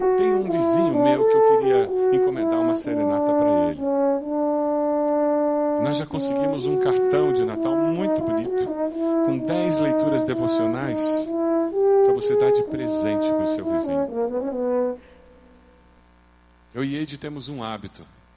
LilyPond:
\new Staff \with { instrumentName = "horn" } { \time 4/4 \tempo 4 = 128 fis'4 e'4 d'8 a'4 g'8 | fis'4 e'4 d'2 | cis'4 d'2.~ | d'4 cis'4 fis'2 |
e'4 dis'8 e'8 fis'8 dis'8 e'4 | dis'2 e'4 dis'4 | e'4 g'4 gis'4 dis'4~ | dis'4 e'8 cis'8 ais8 b16 cis'16 b4 | }